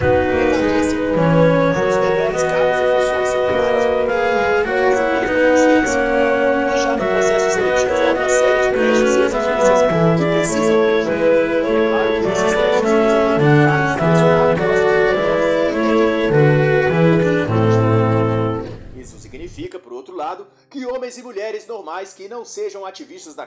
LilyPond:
<<
  \new Staff \with { instrumentName = "clarinet" } { \time 4/4 \tempo 4 = 103 b'2 cis''2 | dis''2. f''4 | fis''1 | e''4 dis''8 cis''8 dis''4 b'4 |
e''4. d''8 cis''4 b'4 | cis''4 d''4 e''4 fis''4 | e''4 d''2 cis''4 | b'2 a'2 | }
  \new Staff \with { instrumentName = "horn" } { \time 4/4 fis'4 gis'8 b'4. ais'4 | b'1 | cis''4 b'4 cis''2 | ais'4 b'8 ais'8 b'4 fis'4 |
b'4 a'8 gis'8 a'4 b'4 | a'1 | gis'4 a'4 b'4 a'4~ | a'4 gis'4 e'2 | }
  \new Staff \with { instrumentName = "cello" } { \time 4/4 dis'2 cis'4 fis'4~ | fis'2. gis'4 | fis'8 e'8 dis'4 cis'2 | fis'4. e'8 fis'4 dis'8 cis'8 |
b4 e'2.~ | e'4 a8 b8 cis'4 d'8 cis'8 | b4 fis'4 e'2 | fis'4 e'8 d'8 c'2 | }
  \new Staff \with { instrumentName = "double bass" } { \time 4/4 b8 ais8 gis4 e4 fis4 | b2 ais4. gis8 | ais4 b4 ais2 | fis4 b2 a4 |
gis8 fis8 e4 a4 gis4 | a8 gis8 fis4 a4 d4 | e4 fis4 gis4 a4 | d4 e4 a,2 | }
>>